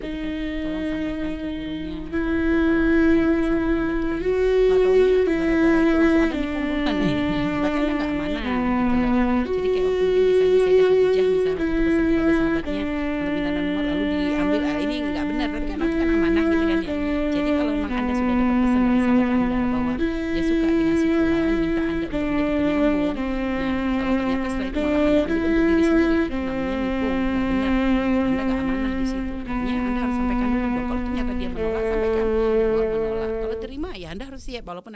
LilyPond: \new Staff \with { instrumentName = "viola" } { \time 4/4 \tempo 4 = 57 dis'2 e'2 | fis'4 e'4 d'2 | b4 fis'2 e'4 | d'2. e'4 |
d'4 b2 e'4~ | e'4 d'4 c'4. d'8 | e'4 c'2. | b2 a2 | }